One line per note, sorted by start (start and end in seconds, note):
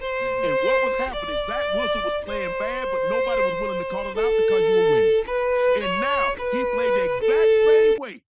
0.00 1.10 C5
1.12 2.22 D5
2.27 4.14 C5
4.14 5.24 A4
5.26 5.80 B4
5.80 6.35 C#5
6.38 7.20 B4
7.20 7.98 A4